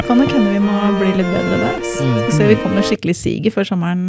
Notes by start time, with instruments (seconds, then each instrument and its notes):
0.00 cello A#3, viola F4, violin A#4 D5
0.58 cello G3, viola G4, violin D#5
1.19 cello A3, viola F4, violin C5 F5
1.78 cello A#3, violin A#4 D5
2.38 cello C4, viola D#4, violin D#5
2.68 violin A4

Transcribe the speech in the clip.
Det kan det hende vi må bli litt bedre der. Altså. Mm. Skal se vi kommer skikkelig siget før sommeren.